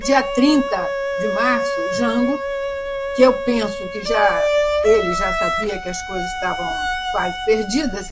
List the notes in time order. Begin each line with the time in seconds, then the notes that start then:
0.01 C#5
4.05 D5
4.84 E5
5.68 F#5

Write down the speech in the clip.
dia 30 de março, Jango, que eu penso que já ele já sabia que as coisas estavam quase perdidas,